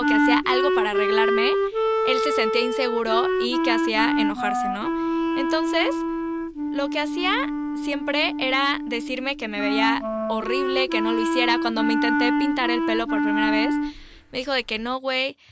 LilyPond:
\new Staff \with { instrumentName = "clarinet" } { \time 4/4 \tempo 4 = 138 d'4 fis'4 g'2 | a'2. fis'4 | e'4 d'4 b4 e'4~ | e'2. d'4~ |
d'1~ | d'2 cis'4 a4 | fis'4 e'2 d'4~ | d'4 e'4 d'2 | }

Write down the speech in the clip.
o que hacía algo para arreglarme, él se sentía inseguro y que hacía enojarse, ¿no? Entonces, lo que hacía siempre era decirme que me veía horrible, que no lo hiciera. Cuando me intenté pintar el pelo por primera vez, me dijo de que no, güey,